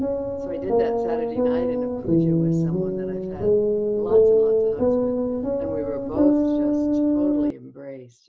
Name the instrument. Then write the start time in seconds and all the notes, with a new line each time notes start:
tuba
0.00 C#4
0.69 A#3
1.35 B3
2.07 E3
2.71 F#3
3.40 G#3
4.08 A3
4.79 B3
5.43 C#4
6.16 D4